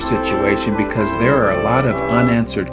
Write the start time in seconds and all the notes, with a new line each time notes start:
0.00 A3 C4 E4 A4
0.70 D4 B4
0.94 E4 A4 C5
1.19 G3
1.38 F3 A3 D5
1.65 B3
1.88 E3 C#4 G4 E5